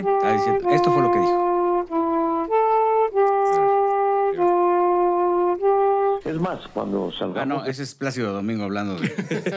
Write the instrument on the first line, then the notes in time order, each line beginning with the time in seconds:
saxophone
0.00 G4
0.60 F4
1.86 E4
2.47 A4
3.11 G4
4.33 F4
5.58 G4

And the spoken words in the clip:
Está diciendo, esto fue lo que dijo. A ver, ahí va. Es más, cuando Ah, salgamos no, ese es Plácido Domingo hablando de.